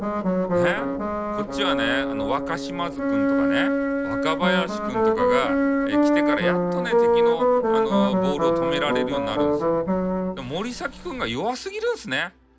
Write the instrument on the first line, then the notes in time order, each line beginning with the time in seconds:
bassoon
0.00 G#3
0.23 F#3
0.48 F3
0.75 C#3
0.98 G#3
1.46 C#3
2.97 C#4
4.40 F#3
4.67 G#3
4.92 A3
5.15 B3
5.43 C#4
5.90 D4
6.39 F3
6.89 A#3
7.37 B3
7.61 A3
7.89 G3
8.10 F#3
8.36 E3
8.85 B2
9.10 C#3
9.34 D3
9.59 E3
9.86 F#3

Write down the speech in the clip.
ね？こっちはねあの若島津くんとかね若林くんとかが、え来てからやっとね敵のあのボールを止められるようになるんですよでも森崎くんが弱すぎるんすね。